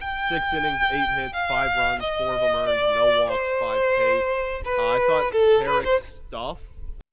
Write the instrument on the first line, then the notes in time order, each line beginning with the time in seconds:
violin
0.00 G5
1.32 F5
2.00 D#5
2.66 D5
3.28 C5
4.65 B4
5.32 A4
5.66 B4
5.84 C5